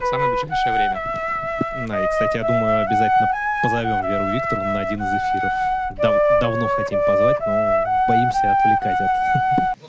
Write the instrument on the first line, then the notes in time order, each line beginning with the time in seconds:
flute
0.00 B4
0.49 F#5
0.94 E5
1.89 D#5
2.40 E5
2.86 F#5
3.32 G#5
3.82 F#5
4.02 E5
4.97 F#5
5.98 D5
6.41 C#5
6.91 D5
7.39 E5
7.84 F#5
8.32 G5
8.79 F#5